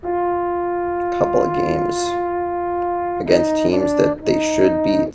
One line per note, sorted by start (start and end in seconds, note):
0.03 3.26 F4
3.26 3.71 D#4
3.71 4.17 D4
4.18 5.11 D#4